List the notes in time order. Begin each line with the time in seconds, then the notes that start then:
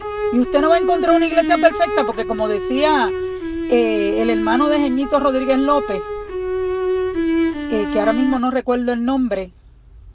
0.00 G#4
0.43 F#4
1.07 E4
1.27 D#4
1.69 G#4
2.14 F#4
3.40 E4
5.00 G#4
6.29 F#4
7.14 E4
7.53 D4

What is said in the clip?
Y usted no va a encontrar una iglesia perfecta, porque como decía eh, el hermano de Jeñito Rodríguez López, eh, que ahora mismo no recuerdo el nombre,